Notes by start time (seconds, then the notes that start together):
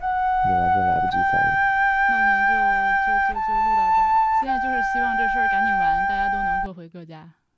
0.00 F#5
1.11 G5
3.33 A5
4.45 G5